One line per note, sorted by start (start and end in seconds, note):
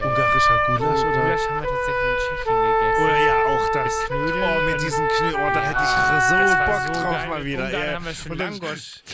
0.00 0.79 D5
0.79 1.61 A4
1.63 2.45 B4
2.45 4.09 A4
4.09 4.91 B4
4.91 5.32 A4
5.32 5.73 G4
5.73 7.37 F#4